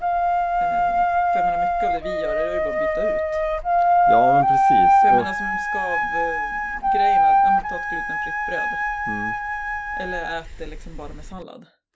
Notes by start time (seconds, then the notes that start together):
0.00 F5
2.01 D#5
3.63 F5
4.41 G5
5.19 G#5
6.81 G5
7.63 G#5